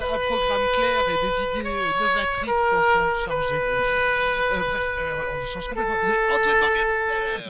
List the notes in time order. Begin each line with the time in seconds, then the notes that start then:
0.00 B4
1.64 C#5
2.47 A#4
3.29 B4
5.75 A4